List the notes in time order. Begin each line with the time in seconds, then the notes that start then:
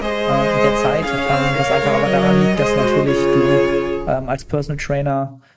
0.00 G#3 G#4 C5 D#5
1.01 C#4 C#5 F5
1.28 C4
1.53 A#3 A#4
1.81 G#3
2.05 F#3 D#5
2.54 G#3 G#4 C5
2.80 F#4
3.05 C#3 F4 G#4 C#5